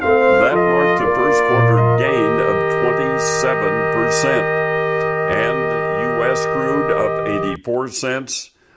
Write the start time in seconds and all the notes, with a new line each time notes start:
0.00 A3 C4 C5 F5
0.49 F3 F4 A4 D#5
0.99 A#3 A#4 D5
1.52 A#2
1.76 D#5
2.03 D#3 G4